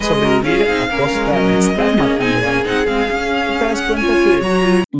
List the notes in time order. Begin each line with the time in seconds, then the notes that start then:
0.00 G#3 G#4 B4 D#5
0.21 F#4 A#4
0.42 C#4 F4 G#4 F5
0.67 C4 D#4
0.89 A#3 C#4 A#4
1.12 G#3
1.31 F#3 D#5
1.75 G#3 C4 G#4
1.97 A#3 C#4
2.18 C4 D#4 G#5
2.43 A#3 C#4
2.64 C4 D#4 F#5
2.86 G#3 C4 F5
3.09 C#4
3.74 F#5
3.95 F4 C#5 G#5
4.40 F#3 F#4 A#5
4.62 F4